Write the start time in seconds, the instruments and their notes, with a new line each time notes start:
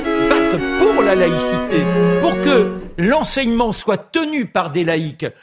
0.00 cello C#4, viola E4, violin G#4 E5
0.57 cello A#3, viola C#4, violin F#4 F#5
0.87 violin E5
1.14 cello B3, viola B3, violin D#5
1.66 cello F3, viola G#3, violin G#4 C#5
2.23 cello F#3, viola A#3, violin F#4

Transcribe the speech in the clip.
battent pour la laïcité, pour que l'enseignement soit tenu par des laïcs,